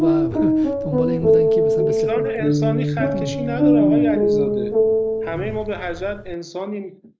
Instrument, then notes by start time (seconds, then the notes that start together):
tuba
0.00 E4
0.34 D#4
0.63 C#4
0.91 B3
1.22 A3
2.39 D3
2.99 C#4
3.58 D4
4.14 G#3
4.71 A3